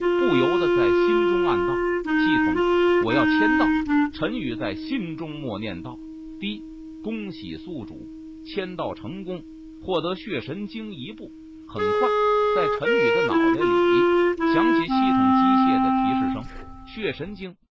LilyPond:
\new Staff \with { instrumentName = "clarinet" } { \time 4/4 \tempo 4 = 117 f'1 | dis'4 f'4 dis'4. d'8 | dis'1~ | dis'1~ |
dis'1~ | dis'2. gis'4~ | gis'4 ais'4 e'8 f'4. | e'4 c'2. | }